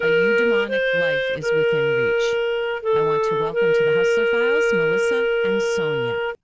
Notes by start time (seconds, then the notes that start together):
0.00 A#4
0.68 C5
1.41 A#4
2.82 A4
3.52 A#4